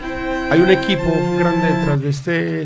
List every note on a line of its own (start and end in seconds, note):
0.00 0.98 C4
0.00 1.01 E4
0.00 1.95 C5
0.00 0.98 G5
0.98 1.95 F3
0.98 1.47 F4
0.98 1.95 A5
1.47 1.95 E4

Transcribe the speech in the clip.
Hay un equipo grande detrás de este,